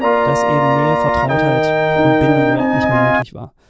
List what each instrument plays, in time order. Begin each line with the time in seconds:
0.00 tuba A#3, trombone F4, horn D5, trumpet A#5
1.28 tuba D#3, trombone D#4, horn A#4, trumpet G5
1.95 tuba D#4
2.25 tuba D4
2.58 tuba C4, horn D#5, trumpet G#5
2.90 trombone F4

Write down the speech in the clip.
dass eben Nähe, Vertrautheit und Bindung überhaupt nicht mehr möglich war.